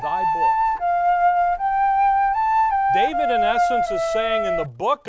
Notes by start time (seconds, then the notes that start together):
0.00 A5
0.79 F5
1.57 G5
2.33 A5
2.70 G5
3.11 F5
3.86 E5